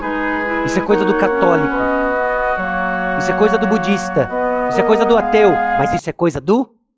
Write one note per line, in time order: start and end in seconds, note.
0.00 0.87 G#3
0.00 0.43 D#4
0.00 0.86 G#4
0.00 0.87 B4
0.45 0.86 E4
0.86 1.69 A#3
0.86 1.29 D#4
0.86 5.16 F#4
0.86 1.75 C#5
1.30 2.15 C#4
1.69 2.55 B3
1.76 2.56 D#5
2.15 2.58 B3
2.56 4.28 F#3
2.56 4.29 A#3
2.56 4.28 C#5
4.28 4.71 B3
4.28 5.99 B3
4.28 5.14 D#5
4.72 5.15 A#3
5.16 5.99 G#3
5.16 5.99 G#4
5.16 5.99 F5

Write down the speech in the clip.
Isso é coisa do católico. Isso é coisa do budista. Isso é coisa do ateu. Mas isso é coisa do